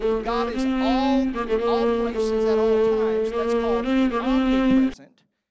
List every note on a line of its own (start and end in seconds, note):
0.00 0.25 A3
0.26 0.53 A#3
0.53 1.33 C4
1.34 1.47 A#3
1.48 1.59 A3
1.59 2.12 A#3
2.14 3.32 A3
3.32 3.84 A#3
3.84 4.10 C4
4.10 4.22 A#3
4.22 4.89 C4